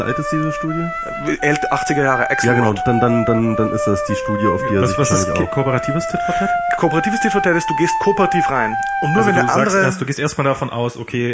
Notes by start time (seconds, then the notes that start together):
0.00 D5
0.67 E5
1.37 F#5
2.03 G5
2.75 F#5
3.07 E5
3.43 D5
4.08 C5
4.74 D5
5.44 E5
6.11 F5
6.81 G5
7.51 A5
8.17 G5
8.53 A5
8.70 G5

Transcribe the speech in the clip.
alt ist diese Studie? Ält- 80er Jahre, Axel Ja, genau. Dann, dann, dann, dann ist das die Studie, auf die er Was, sich was ist wahrscheinlich auch. kooperatives Tit for Tat? Kooperatives Tit for Tat ist, du gehst kooperativ rein. Und nur Also wenn du der sagst andere, erst, du gehst erstmal davon aus, okay,